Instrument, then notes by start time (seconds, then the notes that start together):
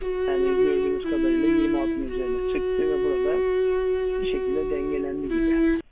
viola
0.01 F#4
1.04 E4
2.08 F#4
5.30 E4